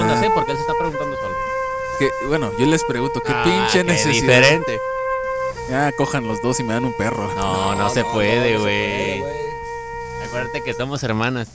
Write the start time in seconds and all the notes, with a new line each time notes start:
0.00 A4
0.44 A#4
0.92 C5
2.31 A#4
3.23 A4
3.69 A#4
4.60 C5
5.55 A#4